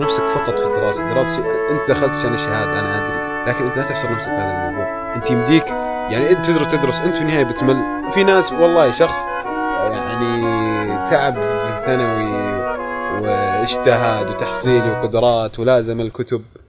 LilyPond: <<
  \new Staff \with { instrumentName = "flute" } { \time 4/4 \tempo 4 = 127 a'4 b'2 cis''4 | d''1 | e''4 fis''4 e''4 fis''4~ | fis''4 gis''2.~ |
gis''4 ais''4 gis''2 | fis''4 gis''2 fis''4 | e''2 dis''4 cis''4 | fis''4 dis''4 cis''4 b'4 | }
  \new Staff \with { instrumentName = "oboe" } { \time 4/4 e'4. fis'8 gis'4 a'4~ | a'1~ | a'2. cis''4 | b'1~ |
b'4 ais'4 dis''4 cis''8 b'8 | ais'4 dis''4 cis''8 b'8 ais'4 | b'4 cis''4 b'8. ais'16 gis'4 | cis''4 b'4. ais'8 fis'4 | }
  \new Staff \with { instrumentName = "trombone" } { \time 4/4 cis'4 b4 e'2 | fis'1 | e'4 d'4 e'2 | dis'4 e'2. |
f'4 fis'2 f'4 | fis'2 f'4 cis'4 | gis'4 fis'2 f'4 | fis'2 e'4 dis'4 | }
  \new Staff \with { instrumentName = "tuba" } { \time 4/4 a4 gis4 e4 a4 | d1 | cis'4 d'4 cis'4 a4 | b4 e2 e'4 |
d'4 cis'4 b4 cis'4 | dis'8 cis'8 b4 cis'4 fis4 | gis4 ais4 b2 | ais4 b4 fis4 b,4 | }
>>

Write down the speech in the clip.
نفسك فقط في الدراسة. الدراسة شيء أنت دخلت عشان الشهادة أنا أدري. لكن أنت لا تحصر نفسك في هذا الموضوع. أنت يمديك يعني أنت تدرس تدرس. أنت في النهاية بتمل. في ناس والله شخص يعني تعب في الثانوي واجتهاد وتحصيلي وقدرات ولازم الكتب.